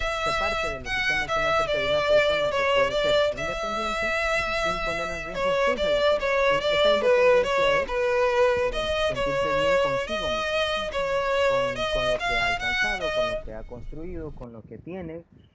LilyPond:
\new Staff \with { instrumentName = "violin" } { \time 4/4 \tempo 4 = 143 e''2 fis''4 e''4 | d''2 cis''4 d''4 | e''1~ | e''8. cis''4 d''4 cis''4 d''16~ |
d''8. b'4 cis''4 b'4~ b'16~ | b'8. dis''4 cis''2~ cis''16 | dis''2 cis''2 | dis''4 f''4 fis''4 dis''4 | }